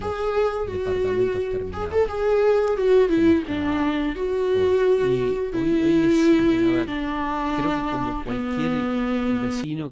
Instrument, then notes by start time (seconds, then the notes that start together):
viola
0.01 G#4
0.67 F#4
1.72 G#4
1.91 A4
2.08 G#4
2.77 F#4
3.08 E4
3.47 D4
4.15 F#4
5.53 E4
6.87 D4
8.28 B3